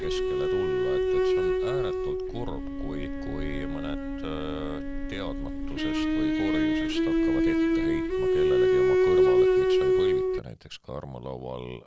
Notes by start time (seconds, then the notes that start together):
0.00 F#4
2.31 C#4
5.76 D#4
6.94 E4
8.09 F#4